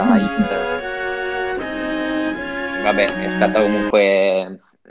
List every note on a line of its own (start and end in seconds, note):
0.00 0.41 C#4
0.00 0.79 G#4
0.00 1.56 C#5
0.00 0.81 F5
0.41 0.79 B3
0.79 1.55 A#3
0.79 1.57 F#4
0.79 1.59 F#5
1.55 2.33 C4
1.55 2.35 D#5
1.55 3.90 G#5
1.62 2.34 D#4
2.34 3.13 C#4
2.34 3.12 F4
2.34 3.54 C#5
3.13 3.52 F#3
3.13 3.90 D#4
3.54 3.90 G#3
3.54 3.90 C5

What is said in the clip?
Light. Mm, Vabbè, è stata comunque,